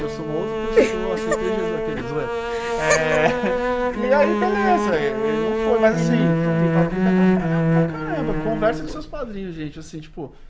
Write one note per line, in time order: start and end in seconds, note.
0.00 1.97 A3
2.00 2.95 A#3
2.95 3.93 B3
3.94 4.93 G#3
4.95 5.92 A3
5.92 6.90 E3
6.90 7.39 F#3
7.40 7.89 E3
7.89 8.87 D#3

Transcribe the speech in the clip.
Eu sou uma outra pessoa, aceitei Jesus, aquele zoeiro. É, E aí, beleza, ele não foi. Mas Ele assim, foi. tem, tem padrinho que atrapalha pra caramba. Conversa com seus padrinhos, gente. Assim, tipo,